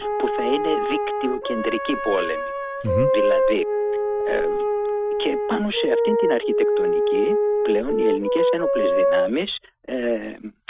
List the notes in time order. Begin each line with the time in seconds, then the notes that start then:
0.00 G#4
1.42 C#5
2.85 C5
3.55 G#4
5.73 A#4
6.40 G#4
7.85 A4
8.22 B4
8.58 C#5